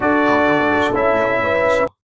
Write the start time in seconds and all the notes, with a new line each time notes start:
0.00 D4 F#4 A4 D5
0.93 C#4 E4 E5
1.43 B4